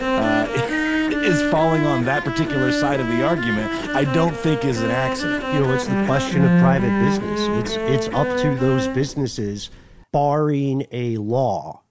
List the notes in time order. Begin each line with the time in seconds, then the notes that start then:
0.00 C4
0.23 D4
0.46 A#3
0.68 D#4
1.11 D4
1.58 E4
2.04 F4
2.25 E4
2.47 D4
2.95 E4
3.37 F4
3.60 E4
3.86 D4
4.05 C4
4.29 A#3
4.75 C4
5.19 D4
5.41 C4
5.65 B3
5.86 G3
6.09 C4
6.31 F3
6.78 G3
7.20 G#3
7.67 A3
8.14 B3
8.57 C4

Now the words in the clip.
uh, is falling on that particular side of the argument, I don't think is an accident. You know, it's the question of private business. It's it's up to those businesses barring a law.